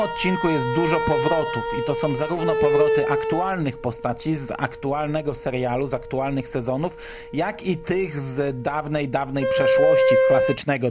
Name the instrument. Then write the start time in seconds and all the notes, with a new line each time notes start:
violin
0.00 A#4
2.37 A4
3.53 A#4
9.40 C5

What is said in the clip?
odcinku jest dużo powrotów i to są zarówno powroty aktualnych postaci z aktualnego serialu, z aktualnych sezonów, jak i tych z dawnej, dawnej przeszłości, z klasycznego